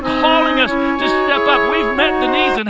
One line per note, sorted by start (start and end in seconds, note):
0.00 0.65 C4
0.00 0.65 D#4
0.00 0.65 D#5
0.00 1.95 G#5
0.65 0.98 C#4
0.65 0.98 E4
0.65 2.26 C#5
0.98 1.31 D#4
0.98 1.30 F#4
1.31 1.95 E4
1.31 1.95 G#4
1.95 2.58 D#4
1.95 2.58 F#4
1.95 2.58 F#5
2.26 2.58 C5